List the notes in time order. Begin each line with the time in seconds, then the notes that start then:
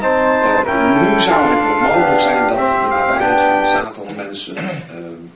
0.00 C4 D#4 C5 A5
0.64 C#4 E4 A#4 G5
0.95 A4
1.27 D4 F4 F5
1.90 B3 D4 G4
2.54 C4 E5
2.90 F5
3.20 B3 D4 G5